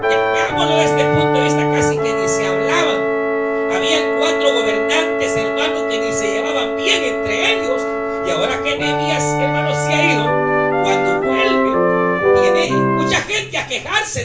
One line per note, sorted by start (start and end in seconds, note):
0.00 0.49 A3
0.00 0.49 E4
0.00 0.49 C#5
0.00 0.49 G5
0.49 1.95 D3
0.49 1.96 D4
0.49 10.26 A4
0.49 1.95 F#5
1.96 8.78 A3
1.96 8.81 C#4
1.96 8.79 E5
8.78 10.24 D3
8.78 11.26 D4
8.78 10.25 F#5
10.24 11.22 B3
10.24 11.72 G4
10.24 10.71 D5
10.71 11.20 F5
11.21 11.72 C4
11.21 12.21 C4
11.21 11.70 E5
11.72 12.21 F3
11.72 12.21 A4
11.72 12.69 D5
12.21 12.66 G3
12.21 12.68 B3
12.21 12.44 G4
12.44 12.69 F4
12.66 13.15 C3
12.66 13.16 G3
12.66 13.18 C5
12.72 13.21 E4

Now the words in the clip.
veámoslo desde este punto de vista, casi que ni se hablaban. Habían cuatro gobernantes, hermanos, que ni se llevaban bien entre ellos. Y ahora que Nehemías, hermanos, se ha ido, cuando vuelve, viene mucha gente a quejarse